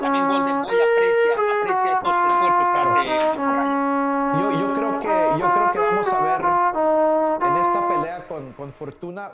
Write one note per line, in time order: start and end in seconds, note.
0.00 0.67 C#4
0.68 1.35 A#4
1.36 1.67 G#4
1.67 2.01 F#4
2.04 3.05 F4
3.06 3.36 D#4
3.36 5.04 C#4
5.06 5.40 D#4
5.41 5.75 F4
5.75 6.05 G#4
6.05 6.39 F#4
6.41 6.74 F4
6.74 7.40 D#4
7.40 8.07 F4